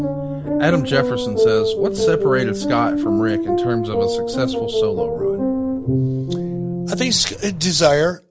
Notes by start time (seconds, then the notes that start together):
0.00 C#4
0.46 D4
0.69 C4
0.91 B3
1.34 A3
1.76 G3
1.97 A3
2.19 G3
2.61 D4
3.03 E4
3.47 F4
3.93 A#3
4.33 C4
4.53 A#3
4.72 A3
4.96 A#3
5.18 G3
5.38 C4
5.86 C3
6.27 F3